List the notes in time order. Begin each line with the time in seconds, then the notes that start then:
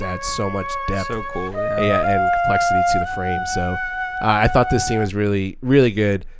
0.00 C#5
1.53 D#5
2.02 F5
3.04 F#5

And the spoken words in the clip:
adds so much depth So cool. Yeah. yeah, and complexity to the frame. So uh, I thought this scene was really, really good.